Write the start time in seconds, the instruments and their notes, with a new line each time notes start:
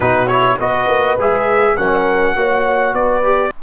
0.00 tuba B2, trombone D#4, horn F#4, trumpet B4
0.27 trombone E4, trumpet C#5
0.58 tuba B3, trombone F#4, horn B4, trumpet D#5
0.87 tuba A#3
1.17 tuba G#3, trombone G#4, trumpet E5
1.76 tuba F#3, trombone C#4, horn A#4, trumpet F#5
2.35 tuba A#3, trombone F#4, horn C#5
2.93 tuba B3, horn B4, trumpet D5
3.23 trombone G4